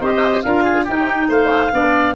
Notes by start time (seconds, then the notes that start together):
0.00 C4 G4 C5 D#5
0.42 D4 F4 A#4 F5
0.63 G#4
0.84 D#4 G4 G5
1.28 A3 C5 F5
1.72 B3 D4 D5